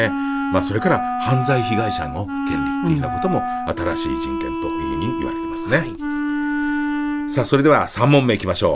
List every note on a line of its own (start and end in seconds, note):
0.00 0.74 C#4
0.74 2.23 B3
2.23 2.97 C#4
2.97 3.72 B3
3.73 5.97 E4
5.97 7.47 D4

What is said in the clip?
はい、まあ、それから犯罪被害者の権利っていうようなことも新しい人権というふうに言われてますね。はい、さあ、それでは3問目いきましょう。